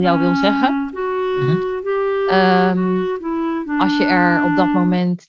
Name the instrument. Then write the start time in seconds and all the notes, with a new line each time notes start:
clarinet
0.00 C#4
0.92 F#4
1.82 G4
2.73 F#4
3.19 E4
3.65 D4